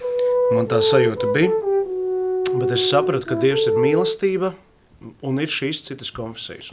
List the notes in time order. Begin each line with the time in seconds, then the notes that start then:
0.00 B4
0.67 A4
1.16 B4
1.40 A4
1.62 G4
1.85 F#4
3.26 E4
3.50 A4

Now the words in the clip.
Man tā sajūta bija, bet es sapratu, ka Dievs ir mīlestība un ir šīs citas konfesijas.